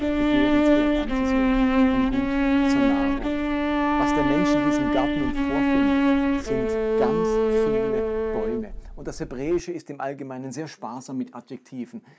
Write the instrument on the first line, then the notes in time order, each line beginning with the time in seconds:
viola
0.00 D4
1.08 C4
2.12 C#4
3.23 D4
5.34 C#4
6.45 A3